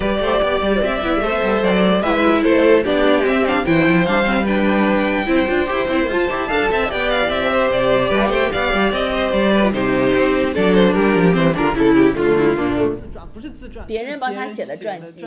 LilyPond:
<<
  \new Staff \with { instrumentName = "violin" } { \time 4/4 \tempo 4 = 148 d''2 e''2 | d''4 e''4 c''4 d''4 | e''8 f''8 g''4 f''4 g''4~ | g''2. a''4~ |
a''4 g''8 f''8 e''4 d''4~ | d''8 g''8 f''4 dis''4 d''4 | c''2 d''8 c''8 ais'4 | c''8 ais'8 a'8 g'8 f'2 | }
  \new Staff \with { instrumentName = "violin" } { \time 4/4 b'8 c''8 d''2 c''4~ | c''4 b'4 a'4 g'4~ | g'4 c''2 b'4~ | b'4 c''2. |
f''8 e''8 d''4. c''4. | b'8 c''8 d''4. c''4 b'8 | g'2 a'4 g'4~ | g'8 f'8 e'4 f'8 e'8 d'4 | }
  \new Staff \with { instrumentName = "viola" } { \time 4/4 g'2~ g'8 e'8 a'4~ | a'4 e'2 d'4 | c'8 d'8 e'4 d'8 c'8 d'4~ | d'4 e'8 f'8 g'8 e'8 f'8 g'8 |
a'4 g'2.~ | g'2.~ g'8. f'16 | dis'2 d'2 | c'8 d'8 e'4 a4 ais8 a8 | }
  \new Staff \with { instrumentName = "cello" } { \time 4/4 g8 a8 b8 g8 c'8 b8 a8 g8 | fis4 gis4 a4 b4 | c'4 e8 f8 g2~ | g4 c'8 d'8 e'8 c'8 f'8 e'8 |
d'8 c'8 b4 c'4 c4 | g8 a8 b8 g8 c'4 g4 | c4 c'4 fis4 g8 f8 | e8 d8 cis4 d4 ais,4 | }
>>